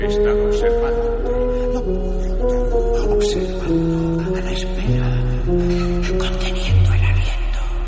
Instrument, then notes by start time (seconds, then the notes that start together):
tuba
0.01 G#3
0.60 A#3
1.24 B3
1.85 F#3
2.39 B3
2.71 A#3
3.02 G#3
3.34 F#3
3.66 E3
4.24 F#3
4.85 B2
5.46 F3
6.08 F#3
6.67 F#2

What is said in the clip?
He estado observándote. No evitarlo. Observando, a la espera, conteniendo el aliento.